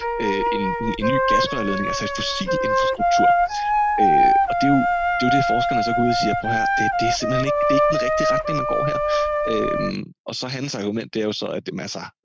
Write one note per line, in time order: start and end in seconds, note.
0.00 0.99 A#4
1.01 1.45 C5
1.45 2.44 C#5
2.46 2.96 C5
2.98 3.47 F5
3.48 3.97 G#5
3.97 4.46 G5
4.46 6.43 F5
6.43 6.92 G5
6.92 7.16 F5
7.19 7.44 D#5
7.45 7.92 D5
7.92 8.41 D#5
8.43 9.92 D5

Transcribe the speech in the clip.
øh, en, en ny gasrørledning, altså et fossil infrastruktur. Øh, og det er jo det er jo det, forskerne så går ud og siger, prøv her, det, det er simpelthen ikke, det er ikke den rigtige retning, man går her. Øhm, og så hans argument, det er jo så, at det, altså, masser,